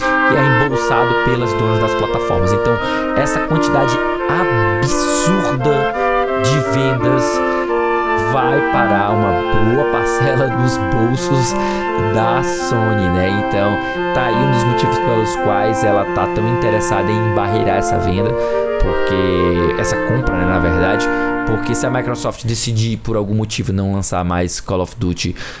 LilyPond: <<
  \new Staff \with { instrumentName = "flute" } { \time 4/4 \tempo 4 = 86 c''4 d''4 c''4 d''4 | dis''4 d''4 c''4 d''4 | f''4 e''4 d''4 a''4 | g''4 f''8 g''2~ g''8 |
a''2 g''2 | a''2 g''4 a''4~ | a''4 f''4 d''4 c''4~ | c''4 ais'2. | }
  \new Staff \with { instrumentName = "oboe" } { \time 4/4 g'8 a'8 ais'4 c''4. ais'8~ | ais'8 a'8 ais'4 a'4 b'4 | c''8 d''8 c''8 ais'8 a'4 d''4 | g'4 c''4 d''4 c''4~ |
c''1~ | c''1~ | c''2~ c''8 ais'4. | a'4 f'2. | }
  \new Staff \with { instrumentName = "clarinet" } { \time 4/4 dis'4 f'2. | dis'4 f'2. | a'8 g'4. f'2 | e'4 f'2 e'4 |
f'2. e'4 | f'2~ f'8 e'8 f'4~ | f'2~ f'8 g'16 gis'16 g'4 | f'8 dis'8 d'2. | }
  \new Staff \with { instrumentName = "bassoon" } { \time 4/4 c'4 ais4 a4 ais4 | c'4 d'8 dis'8 f'4 d'4 | a8 b8 c'8 cis'8 d'8 c'8 ais8 a8 | ais8 g8 a4 ais4 c'4 |
f8 g8 a8 f8 c'4 c4 | f8 g8 a8 f8 c'4 f4~ | f4 a4 ais4 dis4 | f4 ais,2. | }
>>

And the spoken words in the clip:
que é embolsado pelas donas das plataformas. Então, essa quantidade absurda de vendas vai parar uma boa parcela nos bolsos da Sony, né? Então, tá aí um dos motivos pelos quais ela tá tão interessada em barreirar essa venda, porque essa compra, né, na verdade, porque se a Microsoft decidir por algum motivo não lançar mais Call of Duty